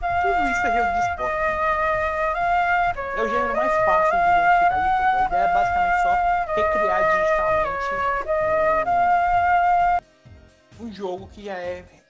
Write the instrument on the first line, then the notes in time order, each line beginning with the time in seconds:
flute
0.01 F5
1.17 D#5
2.34 F5
2.95 C#5
3.54 D#5
4.10 F5
4.69 F#5
5.29 F5
6.46 D#5
7.64 C#5
8.25 D#5
8.84 F5